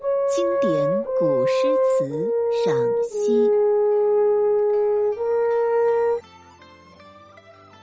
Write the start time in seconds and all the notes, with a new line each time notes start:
0.00 C#5
1.05 C5
2.10 A#4
3.11 G#4
5.16 A#4